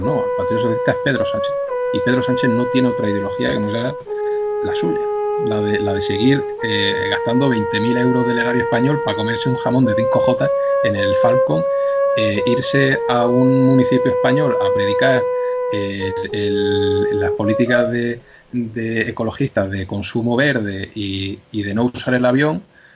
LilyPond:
\new Staff \with { instrumentName = "horn" } { \time 4/4 \tempo 4 = 107 b'2 cis''4 b'4~ | b'2.~ b'16 gis'8.~ | gis'2.~ gis'8. ais'16~ | ais'1~ |
ais'4. c''4 cis''4 c''8~ | c''8 cis''4. b'8 cis''8 ais'8 b'8~ | b'1~ | b'8 ais'8 gis'2 cis''8 dis''8 | }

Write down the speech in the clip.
No, el Partido Socialista es Pedro Sánchez. Y Pedro Sánchez no tiene otra ideología que no sea la suya la de, la de seguir eh, gastando 20.000 euros del erario español para comerse un jamón de 5J en el Falcon, eh, irse a un municipio español a predicar eh, las políticas de, ecologistas de consumo verde y, de no usar el avión